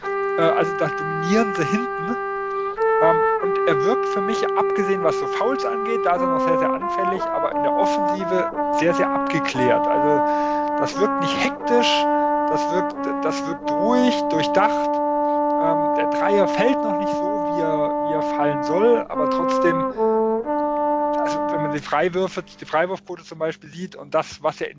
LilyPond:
\new Staff \with { instrumentName = "trombone" } { \time 4/4 \tempo 4 = 88 g'1 | a'4 g'2.~ | g'4 c'4 f'8 e'8 d'4 | e'8 d'8 cis'4 d'2 |
cis'4 d'2 cis'4 | d'1~ | d'1 | c'4~ c'16 a8. d'2 | }